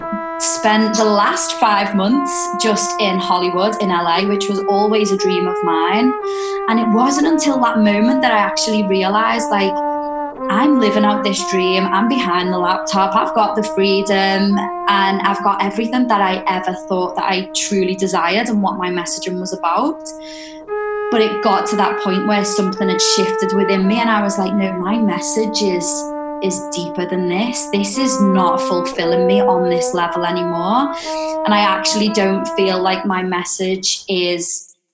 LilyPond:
\new Staff \with { instrumentName = "trombone" } { \time 4/4 \tempo 4 = 58 e'2 f'2 | g'4 gis'4 g'8 f'8 dis'4~ | dis'4 d'4 c'4 f'4 | dis'2 f'4 dis'4~ |
dis'1 | gis'2 a'4 e'4 | d'2. c'4 | b4 e'4 dis'4 e'4 | }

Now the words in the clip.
spent the last five months just in Hollywood, in LA, which was always a dream of mine. And it wasn't until that moment that I actually realized, like, I'm living out this dream. I'm behind the laptop. I've got the freedom and I've got everything that I ever thought that I truly desired and what my messaging was about. But it got to that point where something had shifted within me, and I was like, no, my message is is deeper than this. This is not fulfilling me on this level anymore. And I actually don't feel like my message is